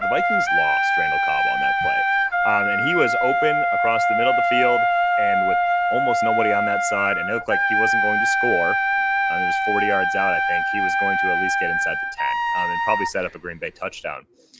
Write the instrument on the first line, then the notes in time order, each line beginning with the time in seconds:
trumpet
0.00 F5
0.46 G5
2.30 F5
7.49 G5
12.17 A#5